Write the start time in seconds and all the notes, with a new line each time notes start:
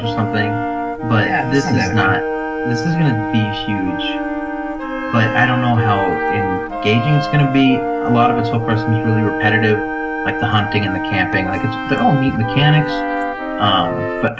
0.00 A#3 D4 A#4 F5
0.97 D#4 G5
1.91 D#3
2.88 D#4
3.84 D4
4.77 C4 C5 G#5
5.74 A#3 G4 G5
6.67 G#3 C5 F5
7.64 A#3 D4 A#4
8.57 D#3 D#4 G5
10.51 D#4
11.42 C4 C5
12.40 B3 D4 G4
12.87 F5
13.35 C4 D#4 D#5
13.82 F4 A4